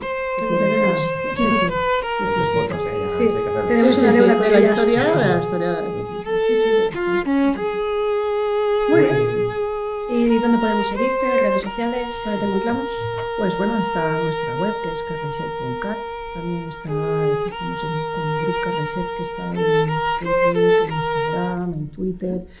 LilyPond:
\new Staff \with { instrumentName = "violin" } { \time 4/4 \tempo 4 = 89 c''2 cis''8 b'8 ais'4 | gis'1~ | gis'4~ gis'16 a'4 f'8 cis'8 gis'8.~ | gis'2.~ gis'16 ais'8.~ |
ais'16 c''4 ais'2~ ais'8.~ | ais'1~ | ais'4 gis'4 ais'2~ | ais'4 a'8 ais'8 c''8 a'8 ais'4 | }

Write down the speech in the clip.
Que les debemos. Sí, sí. Sí, Hay sí, sí, votos, sí. ¿eh? Ya, Sí, eso hay que hacerlo. tenemos Sí, una sí, deuda sí, con de la historia, de la historia, sí, sí, de la historia, sí, sí, sí. Muy bien. ¿Y dónde podemos seguirte? ¿En redes sociales? ¿Dónde te encontramos? Pues bueno, está nuestra web que es carraixet.cat, también está, estamos en, con Grup Carraixet que está en Facebook, en Instagram, en Twitter.